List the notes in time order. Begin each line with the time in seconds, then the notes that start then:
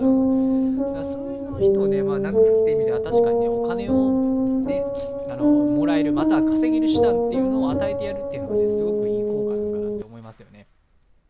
0.00 C4
0.77 C#4
1.59 G3
2.32 A3
3.10 A#3
3.87 C4
4.65 C#4
5.39 D4
6.17 D#4
6.94 A#3
7.33 C4
7.72 C#4
8.48 G#3